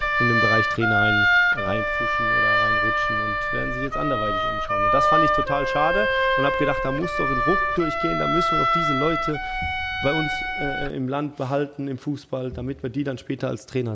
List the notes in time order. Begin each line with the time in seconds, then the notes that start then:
0.00 D5
0.80 F5
1.56 D5
3.91 D#5
4.68 D5
5.45 C5
7.01 D5
7.79 E5
9.33 F#5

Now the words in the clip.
in den Bereich Trainer rein, reinpfuschen oder reinrutschen und werden sich jetzt anderweitig umschauen. Und das fand ich total schade und habe gedacht, da muss doch ein Ruck durchgehen, da müssen wir doch diese Leute bei uns äh, im Land behalten, im Fußball, damit wir die dann später als Trainer